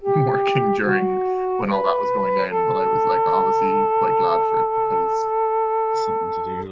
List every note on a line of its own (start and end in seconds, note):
0.00 0.81 G4
0.81 1.64 F#4
1.67 2.48 B4
2.48 6.65 A4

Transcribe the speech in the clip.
working during when all that was going down. But I was like obviously quite glad for it because Something to do.